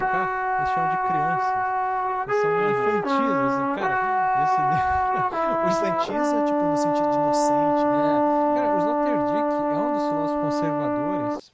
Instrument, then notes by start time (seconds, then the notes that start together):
trombone
0.00 F#4
2.28 G#4
3.04 C#4
3.82 F#4
5.32 E4
6.08 D4